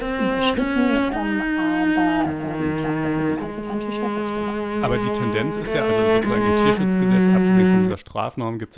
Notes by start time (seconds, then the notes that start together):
0.00 C4
0.57 C#4
1.12 D#4
2.25 D#3
3.39 G#3
5.66 A3
6.24 G#3
6.76 F#3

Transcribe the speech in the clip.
überschritten, ähm, aber ähm, tja, das ist im Einzelfall natürlich schwer feststellbar. Aber die Tendenz ist ja, also sozusagen im Tierschutzgesetz, abgesehen von dieser Strafnorm, gibt es